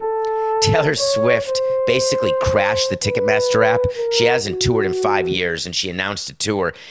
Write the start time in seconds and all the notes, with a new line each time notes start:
0.00 A4
0.96 C#5
1.45 C5
3.02 B4
3.95 A#4
4.44 F#4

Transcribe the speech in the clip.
Taylor Swift basically crashed the Ticketmaster app. She hasn't toured in five years and she announced a tour.